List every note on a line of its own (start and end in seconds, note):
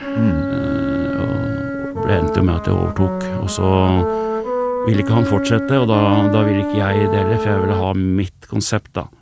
0.00 1.94 C#4
1.94 2.43 A3
2.45 2.94 G#3
2.96 3.43 F#3
3.43 3.93 G#3
3.93 4.43 A3
4.43 4.90 B3
4.90 5.89 C#4
5.89 6.87 D4
6.87 7.84 A3